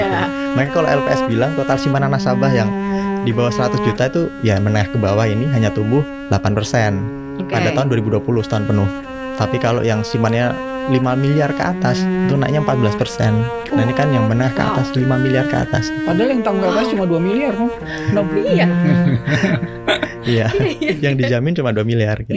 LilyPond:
\new Staff \with { instrumentName = "cello" } { \time 4/4 \tempo 4 = 91 cis'4 c'4 cis'4 g4~ | g4 gis4 cis'2~ | cis'2 cis2~ | cis8. cis'4 c'4 ais4 c'16~ |
c'8. cis'4 fis4 gis4 ais16~ | ais8. c'4 cis'4 d'4 dis'16~ | dis'8. a4 ais4~ ais16 dis4 | f4 ais,2. | }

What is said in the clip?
Iya. Makanya kalau LPS bilang total simpanan nasabah yang di bawah 100 juta itu ya menengah ke bawah ini hanya tumbuh 8% Oke. pada tahun 2020 setahun penuh. Tapi kalau yang simpannya 5 miliar ke atas itu naiknya 14%. Dan Uh, ini kan yang menengah ke wow. atas 5 miliar ke atas gitu. Padahal yang tanggung atas cuma 2 miliar kan? Nah, Iya. Iya. Iya. yang dijamin cuma 2 miliar gitu.